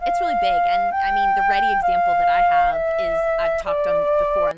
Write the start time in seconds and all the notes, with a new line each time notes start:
0.00 F5
0.91 G5
1.82 F5
2.71 E5
3.64 D5